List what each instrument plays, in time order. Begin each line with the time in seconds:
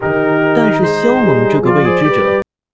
0.00 tuba D#3, trombone D#4, horn G4, trumpet A#4
0.79 tuba G#3, horn G#4, trumpet C5
1.23 tuba G3
1.61 tuba F3, trombone F4, trumpet D5
1.84 trombone G#4, horn C5
2.03 tuba G3, trombone G4, horn B4